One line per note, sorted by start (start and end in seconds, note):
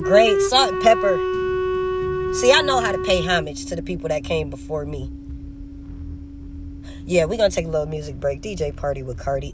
0.00 0.24 F#4
0.24 0.49 G4
0.53 3.46 F#4
3.46 9.36 C#4